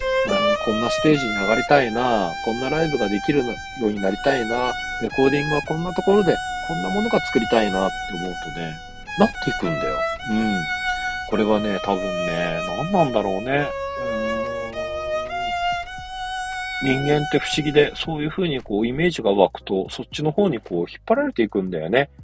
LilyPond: \new Staff \with { instrumentName = "violin" } { \time 4/4 \tempo 4 = 106 c''8 d''8 dis''4 f''4 g''4~ | g''2. fis''4~ | fis''4 gis''4 fis''2~ | fis''1 |
gis''8 fis''8 e''4 fis''2 | dis''1 | cis''2 dis''4 f''4 | fis''1 | }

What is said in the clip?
うん、こんなステージに上がりたいな、こんなライブができるようになりたいな、レコーディングはこんなところで、こんなものが作りたいなって思うとね、なっていくんだよ。うん。これはね、多分ね、何なんだろうね。うーん人間って不思議で、そういう風にこうイメージが湧くと、そっちの方にこう引っ張られていくんだよね。